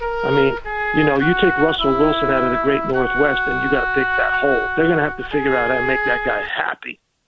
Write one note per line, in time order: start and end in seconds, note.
0.00 0.59 A#4
0.64 1.19 G#4
1.19 1.78 F#4
1.78 2.94 E4
2.94 5.29 F#4
5.31 6.49 G#4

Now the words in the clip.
I mean, you know, you take Russell Wilson out of the Great Northwest, and you got a big fat hole. They're going to have to figure out how to make that guy happy